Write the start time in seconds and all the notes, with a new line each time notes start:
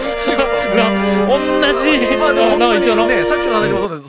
0.00 A#3 A#4 D5 F5
0.66 G3
0.97 G#4
1.29 C4 G4 C5 D#5
1.63 A#3
1.94 A3 F4
2.55 A#3 D5
2.62 A#4